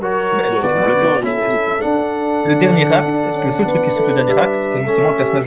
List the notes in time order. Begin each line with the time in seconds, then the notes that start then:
0.00 F#3 F#4 A#4 C#5
0.61 B3 B4 D5
1.21 C#4 E4 A4 E5
1.80 D4 F#5
2.43 D3
3.05 D4
3.33 C#4
3.65 B3 B4
3.94 A3
4.27 G3 E5
4.84 A3 C#4 A4
5.16 G4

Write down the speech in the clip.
c'est complètement, oui, complètement le dernier acte, le seul truc qui souffle le dernier acte, c'est justement le personnage